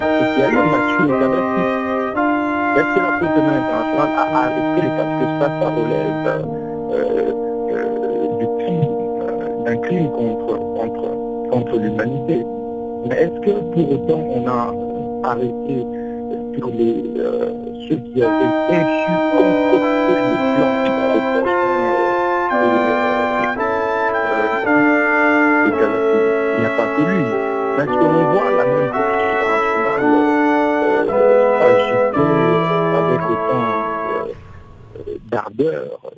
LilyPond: <<
  \new Staff \with { instrumentName = "trumpet" } { \time 4/4 \tempo 4 = 56 g''8 f''8 dis''4 f''4 g''4~ | g''2 f''2~ | f''1~ | f''1~ |
f''4 g''2. | a''4 g''4 a''8 g''8 f''4 | e''2 d''4 e''4 | fis''4 e''4 d''4 cis''4 | }
  \new Staff \with { instrumentName = "horn" } { \time 4/4 ais'4 c''4 ais'2~ | ais'1~ | ais'1~ | ais'1~ |
ais'2 b'4 c''4~ | c''4 d''4 a'2~ | a'4. g'8 fis'8 b'8 a'4~ | a'4 b'4 a'8 gis'8 a'4 | }
  \new Staff \with { instrumentName = "trombone" } { \time 4/4 dis'8 f'8 g'4 f'4 dis'4~ | dis'2 d'2~ | d'1~ | d'1~ |
d'4 dis'4. e'4. | f'2 e'4 d'4 | cis'2 d'8 g'8 fis'8 e'8 | d'4 b4 e'2 | }
  \new Staff \with { instrumentName = "tuba" } { \time 4/4 dis'8 d'8 c'4 d'4 dis'4 | dis2 ais2~ | ais1~ | ais1~ |
ais4 dis'4 d'4 c'4 | f'4 b4 cis'4 d'4 | a2 b4 cis'4 | d'4 gis4 e4 a4 | }
>>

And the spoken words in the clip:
ce qu'il y a eu, on a tué Kadhafi. Est-ce que la Cour pénale internationale a arrêté? Parce que ça, ça relève euh, du crime, d'un crime contre, contre, contre l'humanité. Mais est-ce que pour autant on a arrêté tous les, ceux qui avaient conçu, concocté le plan d'arrestation et de Kadhafi Il n'y a pas que lui. Mais est-ce que l'on voit la même internationale euh, s'agiter euh, avec autant euh, d'ardeur